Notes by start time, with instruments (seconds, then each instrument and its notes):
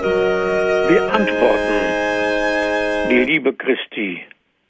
0.00 double bass F#3, horn F#4, clarinet A#4, violin D#5
1.08 double bass G#3, horn D#4, clarinet C5, violin G#5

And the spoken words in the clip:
beantworten die Liebe Christi